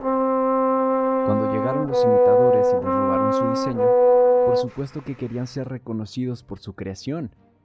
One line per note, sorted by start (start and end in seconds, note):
0.00 1.87 C4
1.87 2.81 B3
2.81 3.73 C4
3.73 4.67 B3